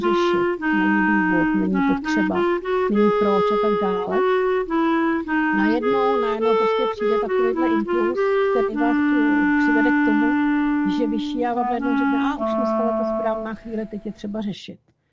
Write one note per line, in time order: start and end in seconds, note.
0.00 0.57 F4
0.57 1.70 D#4
1.70 1.99 C#4
2.01 2.30 D#4
2.31 2.60 F4
2.61 2.90 F#4
2.91 4.07 G#4
4.07 4.65 F#4
4.66 5.24 E4
5.24 5.79 D#4
5.79 6.37 G#4
6.38 6.96 A4
6.97 7.25 G#4
7.25 7.53 F#4
7.53 7.82 E4
7.84 8.13 F4
8.13 8.72 G4
8.72 11.48 D4
11.50 11.77 B3
11.77 12.35 C#4
12.36 13.52 A3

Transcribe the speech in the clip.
řešit, není důvod, není potřeba, není proč a tak dále. Najednou, najednou prostě přijde takovýhle impuls, který vás přivede k tomu, že vyšší já vám najednou řekne, a už nastala ta správná chvíle, teď je třeba řešit.